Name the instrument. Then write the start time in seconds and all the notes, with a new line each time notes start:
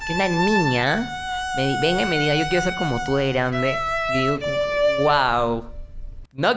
violin
0.00 A5
0.86 F#5
3.51 E5
4.40 D5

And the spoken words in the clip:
que una niña me, venga y me diga, yo quiero ser como tú de grande, yo digo, como que, wow, no